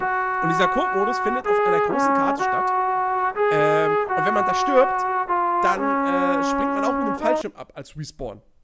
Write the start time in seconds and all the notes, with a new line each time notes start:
0.00 F#4
1.44 G#4
1.91 C#4
2.38 F#4
3.35 G#4
4.08 F#4
5.28 F4
5.76 C#4
7.20 D#4